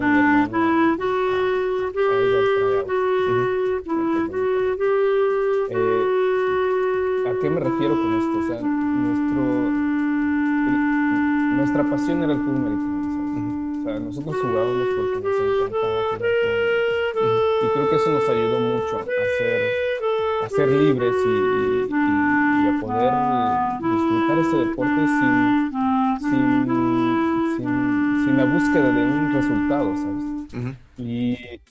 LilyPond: \new Staff \with { instrumentName = "clarinet" } { \time 4/4 \tempo 4 = 63 d'8 e'8 fis'4 g'4 fis'4 | e'8 fis'8 g'4 fis'2 | e'4 d'2.~ | d'2. fis'4 |
g'8 a'8 ais'4 a'2 | b'4 a'8 g'8 fis'4 d'4 | b4 e'4 d'4 c'8 d'8 | e'4 d'2. | }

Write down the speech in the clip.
a mi hermano a, a, ir al tryout en el TEC de Monterrey. Eh, ¿A qué me refiero con esto? O sea, nuestro, nuestra pasión era el fútbol americano, ¿sabes? O sea, nosotros jugábamos porque nos encantaba jugar fútbol americano. Y creo que eso nos ayudó mucho a ser, a ser libres y, a poder eh, disfrutar ese deporte sin, sin, sin, la búsqueda de un resultado, ¿sabes? Y,